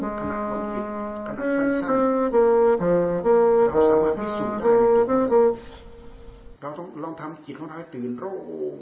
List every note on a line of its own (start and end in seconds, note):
0.00 1.37 G#3
1.37 1.83 C#4
1.86 2.31 C4
2.31 2.77 A#3
2.79 3.23 F3
3.23 3.69 A#3
3.72 4.15 D#3
4.15 4.61 G#3
4.61 5.06 A#3
5.06 5.28 C4
5.28 5.52 A#3